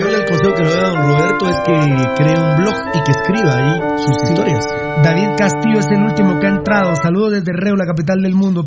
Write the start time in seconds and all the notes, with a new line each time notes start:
0.00 G3 G4 A#4 D5
0.45 C#4 E5
0.94 D4 F4 A4 F5
1.43 C4 D5 G5
1.63 A#3
1.88 C4 E4 C5
2.61 A#4
2.85 C#4 A4 A5
3.33 G5
3.79 D4 F#5
4.75 D3
6.13 D4
6.61 C#4 E4 E5